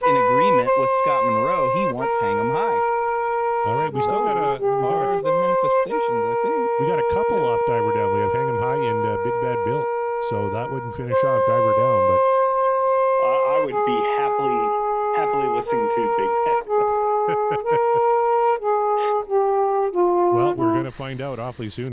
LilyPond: \new Staff \with { instrumentName = "saxophone" } { \time 4/4 \tempo 4 = 92 b'4 c''2 ais'4~ | ais'2 gis'4 g'4 | c''4 ais'2.~ | ais'1~ |
ais'4 c''2.~ | c''4 gis'2. | ais'4. gis'4. ais'4~ | ais'8 gis'4 g'4 f'4 e'8 | }